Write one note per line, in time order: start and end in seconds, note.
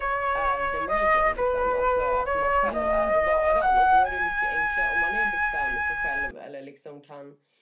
0.00 0.88 C#5
0.88 1.33 D#5
1.36 2.25 B4
2.25 2.70 C#5
2.72 3.61 D#5
3.61 4.04 F#5
4.04 6.29 G#5